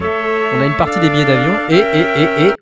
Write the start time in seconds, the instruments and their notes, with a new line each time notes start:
0.00 cello A3, clarinet A4, trumpet C#5 E5
0.84 cello D4, trumpet D5 F5
1.69 cello C#4, clarinet A#4, trumpet E5 G5